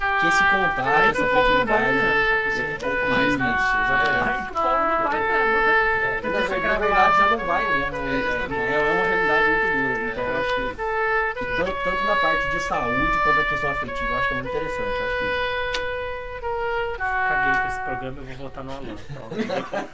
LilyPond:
\new Staff \with { instrumentName = "oboe" } { \time 4/4 \tempo 4 = 106 g'4. a'8 b'4 a'4~ | a'4 b'4 fis'2 | e'4 a'2 b'8 cis''8 | d''4 cis''4 b'4 a'4~ |
a'2 b'4 a'4 | b'8 cis''2 d''4.~ | d''8 cis''4 b'2~ b'8~ | b'4 ais'4 fis'2 | }